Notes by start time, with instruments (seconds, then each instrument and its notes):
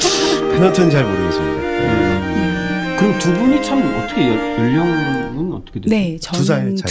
0.00 cello D#3, viola A#3, violin G4 D#5
0.93 cello D#4, viola G4, violin A#4
1.59 cello D4, viola F4, violin F5
2.19 cello D#4, viola D#4, violin G5
2.52 cello D4
2.83 cello C4, violin C5
3.13 cello A#3
3.47 cello G#3, violin F5
4.09 cello A#3, viola D4, violin A#4
4.71 cello D#3, viola A#3, violin G5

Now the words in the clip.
페넌트는 잘 모르겠습니다. 예. 음. 네. 그럼 두 분이 참 어떻게 연, 연령은 어떻게 되세요? 네, 두살 저는 차이.